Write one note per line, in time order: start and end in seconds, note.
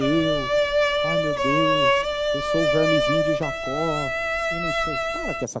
0.00 1.36 D5
1.36 2.03 C#5
2.03 3.39 D5
3.42 5.45 E5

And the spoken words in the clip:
eu? Ai meu Deus, eu sou o vermezinho de Jacó. E não sei. Para com essa